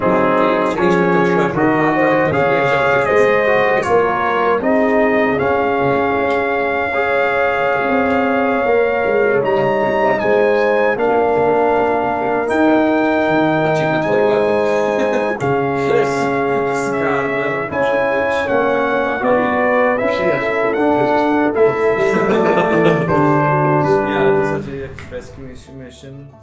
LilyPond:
<<
  \new Staff \with { instrumentName = "trumpet" } { \time 4/4 \tempo 4 = 78 gis'4 cis''4 dis''4 f''4 | dis''4 cis''4 dis''4 f''4~ | f''1~ | f''16 ais''4 gis''4 f''4.~ f''16~ |
f''16 g''2 gis''4.~ gis''16 | f''2 e''4 gis''4 | fis''4 d''4 e''4 fis''4 | e''4 d''4 c''4 b'4 | }
  \new Staff \with { instrumentName = "horn" } { \time 4/4 dis'4 gis'4 ais'8 c''8 cis''4 | c''4 ais'4 gis'2~ | gis'4 cis''2.~ | cis''4~ cis''16 c''4 ais'4.~ ais'16~ |
ais'2~ ais'16 c''4.~ c''16 | gis'2. cis''4~ | cis''4 b'4. a'4.~ | a'2 g'8 fis'8 g'4 | }
  \new Staff \with { instrumentName = "trombone" } { \time 4/4 c'4 cis'4 fis'4 gis'4~ | gis'8 fis'8 f'4 dis'4 cis'4~ | cis'4 gis'2~ gis'16 ais'8.~ | ais'16 dis'2 d'4.~ d'16~ |
d'16 dis'2.~ dis'8. | cis'2. e'4 | cis'4 fis'4 e'4 d'4 | e'4 a4 d'2 | }
  \new Staff \with { instrumentName = "tuba" } { \time 4/4 fis4 f4 dis4 cis4 | gis4 ais4 c'4 cis'4~ | cis'2~ cis'16 c'4 ais8 gis16~ | gis16 g4 gis4 ais4.~ ais16~ |
ais16 dis'4 dis4 gis4.~ gis16 | cis2. cis'4 | ais4 b4 cis'4 d'4 | a8 g8 fis8 e8 d4 g4 | }
>>